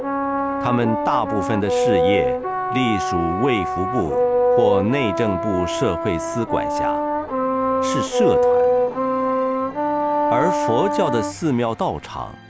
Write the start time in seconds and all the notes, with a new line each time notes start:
0.00 C#4
0.83 D4
1.22 C#4
1.62 B3
2.43 F#4
4.07 B3
4.88 E4
6.46 D4
7.29 C4
8.09 B3
8.93 C4
9.73 D4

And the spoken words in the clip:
他们大部分的事业隶属卫福部或内政部社会司管辖，是社团；而佛教的寺庙道场、